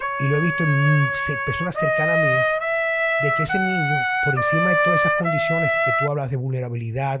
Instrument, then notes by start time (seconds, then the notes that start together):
trumpet
0.00 C#5
1.74 D#5
2.59 E5
3.48 F#5
4.35 D5
5.24 E5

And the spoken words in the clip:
y lo he visto en personas cercanas a de que ese niño, por encima de todas esas condiciones que tú hablas de vulnerabilidad,